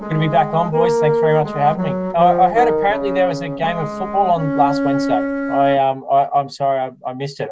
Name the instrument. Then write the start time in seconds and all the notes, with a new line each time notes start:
bassoon
0.00 G#3
0.71 A#3
1.43 G#3
1.76 F#3
2.17 F3
2.53 D#3
2.88 C#3
3.61 G#3
4.34 C#4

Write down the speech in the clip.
Good to be back on, boys. Thanks very much for having me. I, I heard apparently there was a game of football on last Wednesday. I um I, I'm sorry I, I missed it.